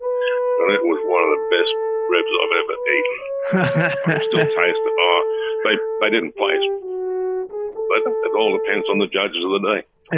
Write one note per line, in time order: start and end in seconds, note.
0.00 0.89 B4
0.89 2.71 A4
2.72 3.18 B4
3.18 4.09 C#5
4.09 6.35 A4
6.35 6.81 G4
6.81 7.49 F#4
7.49 7.72 G#4
7.75 9.11 A4